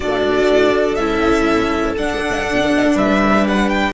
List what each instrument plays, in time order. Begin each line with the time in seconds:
0.00 cello D4, viola F#4, violin A4 D5
0.94 cello C#4, viola E4, violin E5
1.97 viola D4, cello D4, violin F#5
2.95 cello G3, violin B4 E5
3.47 violin F#5
3.69 violin G5